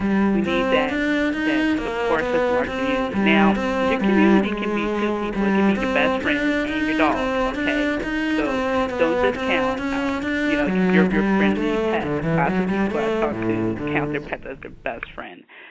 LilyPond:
\new Staff \with { instrumentName = "cello" } { \time 4/4 \tempo 4 = 135 g4 c'4 d'4 dis'4 | ais4 b4 c'4 g4 | c'4 g4 gis2 | g4 c'4 d'4 dis'4 |
c'4 d'4 dis'4 c'4 | b4 c'4 cis'4 d'4 | fis4 g4 a4 d8 e8 | fis8 g8 a4 a,4 d4 | }